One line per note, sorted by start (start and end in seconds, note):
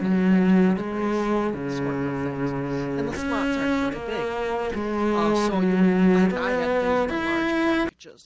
0.00 0.76 F#3
0.76 1.53 G#3
1.53 3.11 C#3
3.15 3.92 C#4
3.92 4.71 A#3
4.74 5.51 G#3
5.51 6.30 F#3
6.30 7.09 B3
7.09 7.88 E4